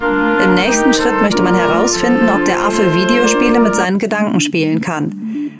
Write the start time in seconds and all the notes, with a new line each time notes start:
0.00 A#3 D4 F4 A#4
0.62 D#3 D#4 G4
0.96 A4 C5
1.28 A#2 F4 A#4 D5
1.91 F3 A4 C5
2.60 A3 C5
3.21 A#3 D5
3.56 A#4